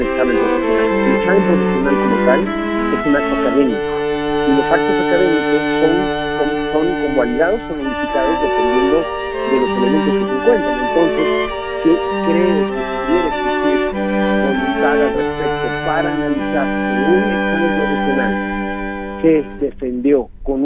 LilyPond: <<
  \new Staff \with { instrumentName = "violin" } { \time 4/4 \tempo 4 = 98 c''2. b'4 | e''2 fis''2~ | fis''1~ | fis''8. a''2 ais''4~ ais''16~ |
ais''8. a''4. c'''8 ais''4~ ais''16~ | ais''8. a''2 g''4~ g''16~ | g''8. fis''2 g''4~ g''16~ | g''1 | }
  \new Staff \with { instrumentName = "violin" } { \time 4/4 g'4 a'2 g'8 f'8 | e'4 a'2.~ | a'1~ | a'8. d''2~ d''8 c''8 d''16~ |
d''1~ | d''8. e''4 d''4 b'4 a'16~ | a'2~ a'8. b'4~ b'16~ | b'1 | }
  \new Staff \with { instrumentName = "viola" } { \time 4/4 e'2 d'2~ | d'8 b8 cis'4 d'2~ | d'1~ | d'4~ d'16 e'8 fis'4 g'4~ g'16~ |
g'4.~ g'16 fis'4 g'4~ g'16~ | g'4.~ g'16 fis'4 d'4 cis'16~ | cis'8. d'2.~ d'16~ | d'1 | }
  \new Staff \with { instrumentName = "cello" } { \time 4/4 c'8 b8 a8 g8 fis4 g4 | gis4 a4 d2~ | d1~ | d8. d'8 c'8 ais4. a8 g16~ |
g8. d'4 a4 ais4 g16~ | g8. c'4 d'4 g4 a16~ | a8. d2 g4~ g16~ | g1 | }
>>